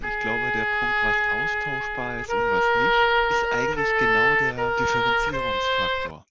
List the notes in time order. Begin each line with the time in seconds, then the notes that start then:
0.02 G#4
2.28 A#4
3.76 A4
4.57 A#4
5.32 C5